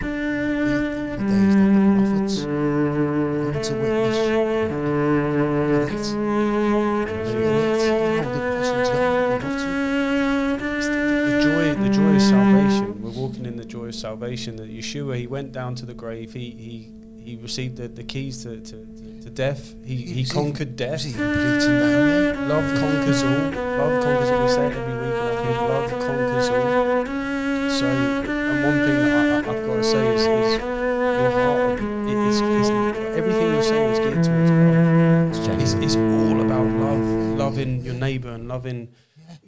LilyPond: \new Staff \with { instrumentName = "cello" } { \time 4/4 \tempo 4 = 51 d'4 g4 d4 a4 | d4 gis4 a4 b4 | cis'4 d'4 g4 a4~ | a1~ |
a2 d'4 cis'4 | b4 ais4 b4 cis'4 | d'4 a4 b4 gis4 | a4 e4 a,2 | }